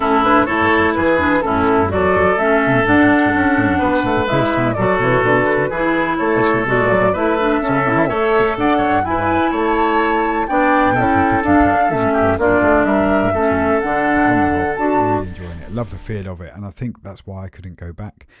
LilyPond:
<<
  \new Staff \with { instrumentName = "flute" } { \time 4/4 \tempo 4 = 126 a'8 b'8 cis''4 b'4 a'4 | d''4 e''4 fis''2~ | fis''4 e''4 d''8 cis''8 b'4~ | b'4 cis''4 d''4 e''4~ |
e''2 fis''4 gis''4 | a''2 g''2 | f''4 e''4 d''4 e''4~ | e''4 fis''2 a''4 | }
  \new Staff \with { instrumentName = "oboe" } { \time 4/4 e'4 a'4 gis'4 e'4 | a'1 | b'2 a'2 | gis'4 a'2 b'4 |
a'4 cis''4 d''8 cis''8 b'4 | cis''2 d''4 a'4~ | a'4. g'8 f'4 ais'4 | a'1 | }
  \new Staff \with { instrumentName = "clarinet" } { \time 4/4 cis'8 d'8 e'4. d'8 cis'4 | fis'4 cis'4 d'2~ | d'4 e'4 fis'2 | e'2 fis'4 e'8 d'8 |
cis'8 e'8 a'2 e'4~ | e'2 d'4 e'4 | d'4 cis'4 d'2 | cis'4 d'2 fis'4 | }
  \new Staff \with { instrumentName = "bassoon" } { \time 4/4 a,4 a4 e4 a,4 | fis4 a4 d'4 cis'4 | b8 a8 gis4 fis8 e8 d4 | e4 a4 gis8 fis8 a4 |
cis'4 a4 d'4 e'4 | a2 b4 cis'4 | d'4 a4 ais8 a8 g4 | a4 d2 d'4 | }
>>